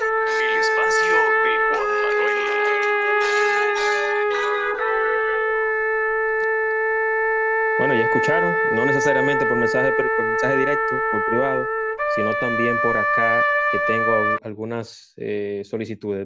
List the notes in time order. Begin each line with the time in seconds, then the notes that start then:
0.00 A4
1.78 G#4
4.78 A4
11.98 D5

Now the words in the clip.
El espacio de Juan Manuel. Bueno, ya escucharon, no necesariamente por mensaje, directo, por privado, sino también por acá que tengo algunas eh, solicitudes.